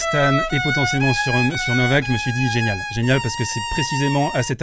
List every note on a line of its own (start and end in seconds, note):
0.00 0.49 E5
0.49 0.99 F#5
0.99 1.50 G#5
1.50 2.01 F#5
2.01 3.02 G#5
3.02 4.52 A#5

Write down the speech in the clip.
Stan et potentiellement sur, sur Novak, je me suis dit génial. Génial parce que c'est précisément à cet